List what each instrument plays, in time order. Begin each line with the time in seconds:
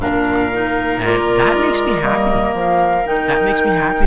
0.00 bassoon A#2, clarinet D4, oboe A#4, flute F5
0.53 clarinet D#4
1.03 bassoon A#3, clarinet F4, flute D5
1.52 bassoon G#3
2.01 bassoon G3, clarinet A#3, flute D#5
2.53 bassoon F3, flute F5
3.05 bassoon D#3, clarinet D#4, flute G5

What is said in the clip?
all the time and that makes me happy that makes me happy